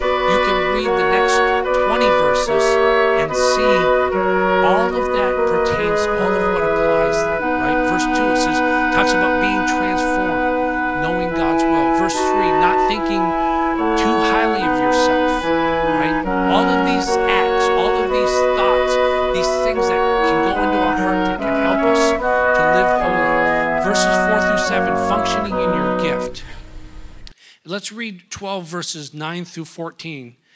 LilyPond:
<<
  \new Staff \with { instrumentName = "flute" } { \time 4/4 \tempo 4 = 73 d''4 fis''4 d''4 e''4 | dis''4 cis''4 dis''2 | e''4 fis''2.~ | fis''4.~ fis''16 gis''4 a''4 gis''16~ |
gis''8. fis''2 gis''4 fis''16~ | fis''2 dis''4. e''8 | fis''2 e''4 dis''4 | cis''8 dis''16 e''16 dis''4 cis''4 b'4 | }
  \new Staff \with { instrumentName = "oboe" } { \time 4/4 b'4 cis''4 b'4 cis''4 | b'4 ais'4 b'2~ | b'1~ | b'1~ |
b'8. cis''4 b'2 ais'16~ | ais'8. cis''4~ cis''16 b'2 | cis''4 b'8 ais'8 b'8 cis''8 fis'4 | gis'4 fis'4. e'8 dis'4 | }
  \new Staff \with { instrumentName = "clarinet" } { \time 4/4 fis'2. g'4 | fis'2. gis'4~ | gis'4 dis'2.~ | dis'4.~ dis'16 e'4 fis'4 e'16~ |
e'4.~ e'16 dis'4 e'8 dis'8 cis'16~ | cis'8. fis'2.~ fis'16~ | fis'8 e'8 dis'4 cis'4 b4~ | b2 ais4 fis4 | }
  \new Staff \with { instrumentName = "bassoon" } { \time 4/4 b4 ais4 b4 ais4 | b4 fis4 b8 ais8 gis8 fis8 | e4 b2.~ | b4.~ b16 e'4 dis'4 e'16~ |
e'8. a4 b4 e4 fis16~ | fis8. ais4~ ais16 b2 | ais4 gis8 fis8 gis8 ais8 b4 | e4 fis4 fis,4 b,4 | }
>>